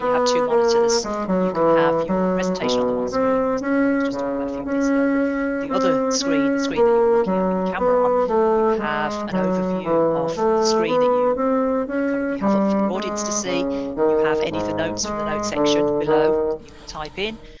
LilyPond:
\new Staff \with { instrumentName = "bassoon" } { \time 4/4 \tempo 4 = 116 b4 ais4 gis8 fis8 e4 | fis4 b,4 c'4 cis'4 | cis4 cis'2 c'4 | cis'4 ais4 fis4 b4 |
a4 gis4 fis4 e4 | a4 b4 c'4 cis'4 | g4 gis4 cis4 dis4 | gis,4 gis4 d4 dis4 | }